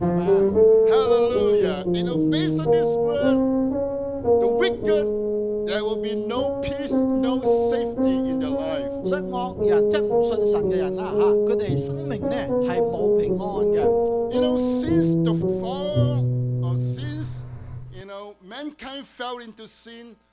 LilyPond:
\new Staff \with { instrumentName = "tuba" } { \time 4/4 \tempo 4 = 113 f8 g8 a4 ais8 gis8 fis8 f8 | dis4 ais4 c'4 cis'4 | ais4 gis2. | cis'4 c'4 ais4 c'4 |
cis'4 fis4 gis4 ais8 gis8 | fis4 gis4 cis4 cis'8 b8 | ais8 gis8 fis8 gis8 ais4 b4 | e4 fis4 b,2 | }